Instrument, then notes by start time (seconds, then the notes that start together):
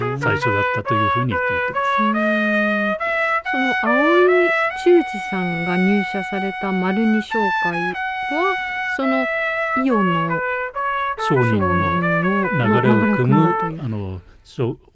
trumpet
0.00 G#4
0.21 A#4
0.41 B4
0.85 C#5
1.30 B4
1.73 C#5
2.13 D#5
2.99 E5
3.44 F#5
3.85 D5
4.27 E5
4.70 F#5
7.30 A5
7.72 G#5
7.94 F#5
9.01 E5
9.89 C#5
10.29 B4
10.74 C#5
11.17 A4
11.35 B4
11.59 C#5
12.01 D5
12.23 C#5
12.43 B4
12.64 A4
12.84 B4
13.31 A4